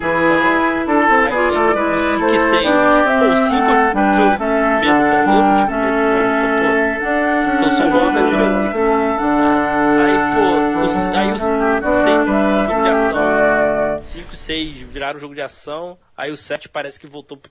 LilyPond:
<<
  \new Staff \with { instrumentName = "flute" } { \time 4/4 \tempo 4 = 137 b'2 a'4 d''4~ | d''4 c''4 d''4 e''4 | fis''4 g''4 e''4 fis''4 | g''4 e''2. |
fis''2. e''4~ | e''4 fis''2.~ | fis''2 e''4 d''4 | e''2 d''2 | }
  \new Staff \with { instrumentName = "oboe" } { \time 4/4 gis'2 a'4 gis'8 a'8 | b'4 a'4 g'2 | a'4 b'4 a'2 | ais'4 a'2.~ |
a'2 b'2 | a'1~ | a'2~ a'8 g'8 fis'4 | b'4 a'8 g'8 fis'2 | }
  \new Staff \with { instrumentName = "clarinet" } { \time 4/4 e'2. f'4 | e'2 d'4 c'4~ | c'4 d'4 cis'4 d'4~ | d'4 cis'2. |
d'1 | cis'4 d'2.~ | d'2 cis'4 d'4~ | d'4 cis'4 a2 | }
  \new Staff \with { instrumentName = "bassoon" } { \time 4/4 e4 e'4 d'8 c'8 b8 a8 | gis4 a4 b4 c'4 | a4 g4 a4 d4 | g4 a2. |
d'4 cis'4 b8 a8 g4 | a4 d2.~ | d8 e8 fis8 g8 a4 b8 a8 | g4 a4 d2 | }
>>